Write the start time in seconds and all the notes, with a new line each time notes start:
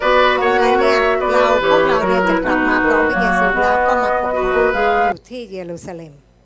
0.00 B3 F#4 B4 D5
0.40 A#3 C#5 F#5
0.61 B4
0.77 C#5 E5
1.19 B3 B4 D5
1.60 E3 G4 C#5
2.00 F#3 F#4 A#4
2.23 E4 B4
2.41 B2 D#4 F#4
2.82 D#3
3.10 F#3 A#3 C#5
3.53 B3 D#5
4.33 F#4 B4
4.53 A#3
4.73 G#3 G#4 F5